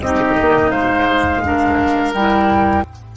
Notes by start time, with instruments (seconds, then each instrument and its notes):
0.00 bassoon C4, clarinet D#4, oboe G4, flute D#5
0.41 bassoon A#3
0.70 bassoon G#3, oboe C5, flute F5
1.43 clarinet D4, oboe A#4
2.13 bassoon G3, clarinet E4, flute G5